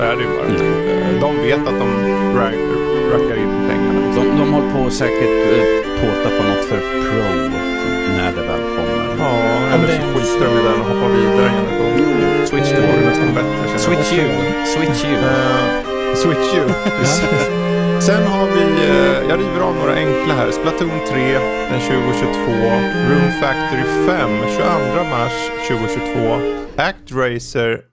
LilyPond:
<<
  \new Staff \with { instrumentName = "violin" } { \time 4/4 \tempo 4 = 72 a'2 b'4 a'4 | g'2 c''4 d''4 | e''4 f''4 d''4 f''4 | d''4 dis''4 f''4 g''4 |
f''2 g''4 dis''4 | f''4 d''2 c''4~ | c''4 f''2 g''4~ | g''4 f''2. | }
  \new Staff \with { instrumentName = "violin" } { \time 4/4 fis'8 g'8 a'4 g'4 fis'4 | d'2 a'4 g'4~ | g'4 f'2. | ais'2~ ais'8 gis'8 g'4 |
c''4 ais'4 d''4 c''4~ | c''2 b'4 g'4~ | g'4 c''4 ais'4. gis'8 | ais'8 g'8 c''4 ais'4. gis'8 | }
  \new Staff \with { instrumentName = "viola" } { \time 4/4 d'2.~ d'8 c'8 | b2 e'4 d'4 | c'2 ais4 c'4 | f'4 g'4 f'4 dis'4~ |
dis'4 d'2 g'4 | gis'2 g'8 f'8 dis'4~ | dis'2 d'4 dis'4~ | dis'2. d'4 | }
  \new Staff \with { instrumentName = "cello" } { \time 4/4 d8 e8 fis8 d8 g4 d4 | g2 a4 b4 | c'4 a4 ais4 a4 | ais8 gis8 g4 d4 dis4 |
gis4 ais4 b4 c'4 | gis4 f4 g4 c4 | c'8 ais8 a4 gis4 g8 f8 | dis4 gis4 ais2 | }
>>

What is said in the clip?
är det ju bara. Nej. Eh, De vet att de ra- rackar in pengarna liksom. De, de håller på säkert eh, påta på något för Pro, som, när det väl kommer. Ja, eller så ens- skiter de i den och hoppar vidare en generation. Ja, jo. Switch Eh, Det vore nästan ja. bättre känner. Switch you. Switch you. Eh, Switch U, precis. Sen har vi, jag river av några enkla här. Splatoon 3 den 2022. Rune Factory 5 22 mars 2022. ActRaiser